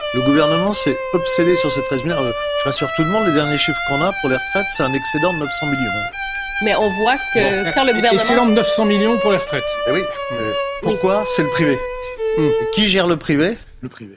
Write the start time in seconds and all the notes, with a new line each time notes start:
0.00 D5
0.72 C5
2.08 D5
2.76 E5
3.41 F5
4.09 G5
4.74 A5
5.43 F5
6.12 G5
6.80 A5
7.12 G5
7.49 F#5
8.13 E5
8.47 D5
8.80 C#5
9.47 D5
10.14 C#5
10.82 B4
12.16 A4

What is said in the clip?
Le gouvernement s'est obsédé sur ces 13 milliards. Je rassure tout le monde, les derniers chiffres qu'on a pour les retraites, c'est un excédent de 900 millions. Mais on voit que quand le gouvernement... Excédent de 900 millions pour les retraites. Eh oui. Hmm. Pourquoi? C'est le privé. Hmm. Et qui gère le privé? Le privé.